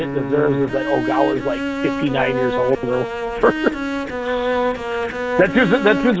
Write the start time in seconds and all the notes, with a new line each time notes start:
0.00 C#3
0.68 D#4
1.39 C#4
2.07 B3
2.74 A#3
3.42 D#4
3.73 C#4
4.09 B3
4.75 A#3
5.11 B3
5.46 C#4